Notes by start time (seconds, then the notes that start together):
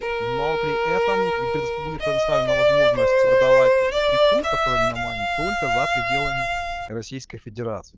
0.01 A#4
1.99 D#5
2.47 D5
2.96 C5
3.91 D5
4.43 E5
4.95 F5